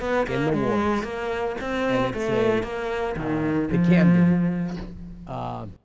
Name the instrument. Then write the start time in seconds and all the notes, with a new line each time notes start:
cello
0.00 B3
0.27 A#3
0.52 G#3
1.03 A#3
1.60 C4
2.13 A3
2.63 A#3
3.16 D#3
3.71 F3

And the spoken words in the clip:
in the wards, and it's a uh, it can be uh,